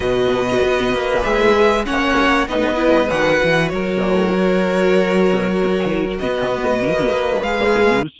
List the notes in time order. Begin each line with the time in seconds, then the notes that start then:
0.00 B2 F#4 B4 D#5
0.62 B3
0.93 A#3
1.22 G#3 G#4 E5
1.84 A#3 C#4 C#5 F#5
2.47 B3 D#4 B4 D#5
2.75 E4
3.09 D#3 F#4 F#5
3.43 E3
3.69 F#3 A#4 C#5
6.18 B3 B4 D#5
6.80 A#3
7.41 G#3 G#4 F5